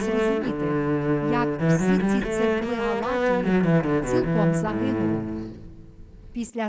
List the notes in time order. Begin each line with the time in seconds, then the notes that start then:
0.00 A3
0.46 D3
1.59 E3
1.79 F#3
2.01 G3
2.24 A3
2.63 A#3
3.03 B3
3.44 F#3
3.64 E3
3.84 D3
4.03 B2
4.24 E3
4.67 A2